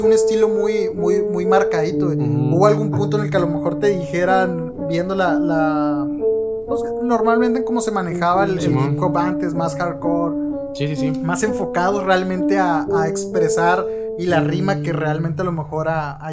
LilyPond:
\new Staff \with { instrumentName = "tuba" } { \time 4/4 \tempo 4 = 126 a2 gis4 a4 | d2. d'4 | cis'4 b4 cis'4 d'4~ | d'4 a4 ais4 a4~ |
a4 f8 e8 d4 d'4 | cis'4 d'4 cis'4 c'4 | b4 cis'4 d'4 g4 | a2 d2 | }